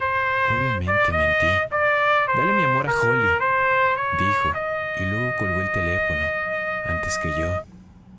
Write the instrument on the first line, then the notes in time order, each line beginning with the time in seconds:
trumpet
0.00 C5
0.86 D5
1.11 D#5
1.71 D5
2.27 C5
2.87 A#4
3.40 C5
3.96 C#5
4.54 D#5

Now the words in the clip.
Obviamente mentí. Dale mi amor a Holly, dijo, y luego colgó el teléfono antes que yo.